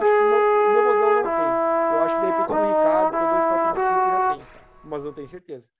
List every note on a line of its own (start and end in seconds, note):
0.00 1.24 G#4
1.24 2.49 E4
2.51 3.12 D#4
3.12 3.74 E4
3.75 4.37 F#4